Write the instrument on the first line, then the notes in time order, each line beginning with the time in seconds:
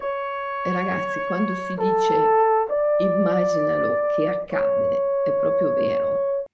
horn
0.00 C#5
1.77 A4
2.69 D5
4.49 C#5